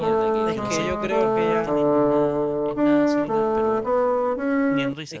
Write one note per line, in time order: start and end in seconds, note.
0.00 0.55 A3
0.56 1.09 G#3
1.09 1.64 A3
1.64 2.73 D3
2.75 3.28 D4
3.28 3.82 A3
3.83 4.36 B3
4.36 4.91 C#4